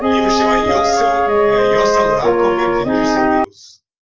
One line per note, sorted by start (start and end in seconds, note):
0.00 0.63 C4
0.00 2.19 G#4
0.00 0.94 D#5
0.00 0.64 G#5
0.65 1.26 C#4
0.65 1.28 F5
0.95 1.57 C#5
1.26 2.20 G#3
1.26 2.21 D#5
1.57 2.20 C5
2.22 2.84 A#3
2.22 2.85 F4
2.22 2.85 A#4
2.22 2.84 C#5
2.84 3.44 C4
2.84 3.44 D#4
2.84 3.15 G#4
2.84 3.44 D#5
3.15 3.44 G4